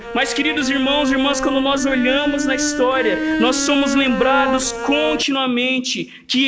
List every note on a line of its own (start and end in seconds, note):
0.00 0.58 A#3
0.59 1.74 C4
1.76 2.91 D4
2.92 3.48 D#4
3.48 4.06 C#4
4.07 4.62 C4
4.62 5.20 A#3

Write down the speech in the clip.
Mas, queridos irmãos e irmãs, quando nós olhamos na história, nós somos lembrados continuamente que